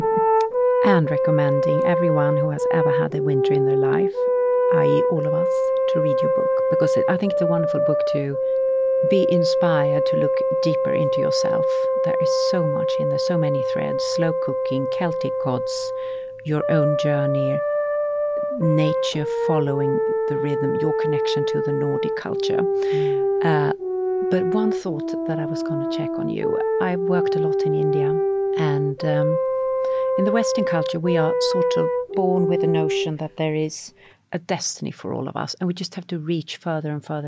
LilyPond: \new Staff \with { instrumentName = "horn" } { \time 4/4 \tempo 4 = 58 a'8 b'8 c''4. b'8 g'4 | b'4 c''2 d''4 | c''1~ | c''1 |
d''2 c''8 ais'8 a'4~ | a'4. g'4. fis'4 | e'4. a'8 g'2 | c''2 b'4 g'4 | }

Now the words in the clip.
and recommending everyone who has ever had a winter in their life i.e., all of us, to read your book because it, I think it's a wonderful book to be inspired to look deeper into yourself. There is so much in there, so many threads slow cooking, Celtic gods, your own journey, nature following the rhythm, your connection to the Nordic culture. Mm. Uh, but one thought that I was going to check on you I've worked a lot in India, and um, in the Western culture, we are sort of born with the notion that there is a destiny for all of us, and we just have to reach further and further.